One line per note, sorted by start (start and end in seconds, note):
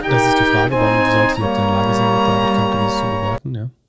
0.00 0.67 D#4
0.00 0.68 G4
0.00 0.70 G5
0.06 0.69 A#4
0.69 1.38 C4
0.69 1.37 D#4
0.69 1.36 C5
0.69 1.35 G#5
1.35 3.38 G3
1.35 3.38 A#3
1.35 3.38 C#5
1.35 3.37 A#5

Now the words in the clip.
Das ist die Frage, warum sollte sie überhaupt in der Lage sein, Private Companies zu bewerten, ja?